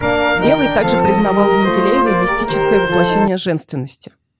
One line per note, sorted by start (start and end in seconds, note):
0.00 0.42 A#3
0.00 0.38 D4
0.00 0.81 A#4
0.00 0.41 F5
0.38 0.82 D#3
0.38 0.59 D#4
0.38 0.80 G5
0.63 0.82 D4
0.80 1.21 F3
0.80 1.23 C4
0.80 1.22 A4
0.80 1.01 F5
1.04 2.05 D#5
1.21 1.62 G3
1.21 1.64 G4
1.21 1.64 A#4
1.64 2.06 A3
1.64 2.25 F4
1.64 2.26 C5
2.05 2.50 A#3
2.05 2.46 D5
2.26 2.36 G4
2.26 2.88 A#4
2.36 2.46 G#4
2.47 2.87 D#3
2.47 2.88 G4
2.47 3.28 C5
2.87 3.28 F3
2.87 3.07 F4
2.87 3.28 A4
3.07 3.28 D#4